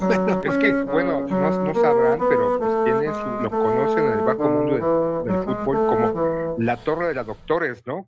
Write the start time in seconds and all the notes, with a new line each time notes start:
0.00 F#3
0.45 C#4
0.85 C#3
1.29 F#3
1.73 A#3
2.18 B3
2.59 A3
3.05 G#3
3.50 A3
4.37 D3
4.79 E3
5.27 F#3
5.45 G#3
5.71 A3
6.13 E3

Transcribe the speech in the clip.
pero- Es que, bueno, no, no sabrán, pero pues tiene su, lo conocen en el bajo mundo del, del fútbol como la torre de la doctores, ¿no?